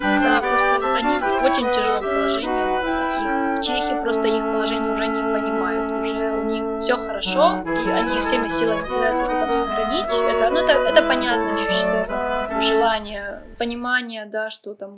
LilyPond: <<
  \new Staff \with { instrumentName = "flute" } { \time 4/4 \tempo 4 = 149 g''4 fis''8 g''8 a''4 g''4 | fis''4 e''4 fis''4 g''4~ | g''4 fis''4 e''2~ | e''1~ |
e''2 fis''4 gis''4~ | gis''2 fis''2 | e''2 dis''4 e''4 | cis''4 d''4 e''2 | }
  \new Staff \with { instrumentName = "oboe" } { \time 4/4 b'8 c''8 d''4 e''8 f''8 b'16 c''16 cis''8 | dis''4 e''4 b'2 | a'1~ | a'1~ |
a'2. gis'8 a'8 | b'8 a'8 b'8 cis''8 dis''8. cis''16 dis''4~ | dis''4 cis''4 b'2 | a'2 b'4 a'4 | }
  \new Staff \with { instrumentName = "clarinet" } { \time 4/4 d'4 g'4. fis'8 g'8 e'8 | b'8 a'8 g'4 fis'4 e'4~ | e'4 d'4 cis'2~ | cis'1~ |
cis'2 dis'4 e'4~ | e'2 fis'8 e'8 dis'8 cis'8 | b4 fis'2 e'4~ | e'4 a4 b4 cis'4 | }
  \new Staff \with { instrumentName = "bassoon" } { \time 4/4 g8 a8 b4 c'8 d'8 e'4 | b4 cis'4 dis'4 e'4 | cis'4 d'4 a2~ | a1~ |
a2 fis4 e8 fis8 | gis4 e4 b4. ais8 | gis4 ais4 b4 gis4 | a8 gis8 fis4 gis4 a4 | }
>>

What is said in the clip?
Да, просто вот они в очень тяжелом положении, но их Чехи просто их положение уже не понимают, уже у них все хорошо, и они всеми силами пытаются это там сохранить. Это, ну, это, это понятное ощущение, да, там, как бы желание, понимание, да, что там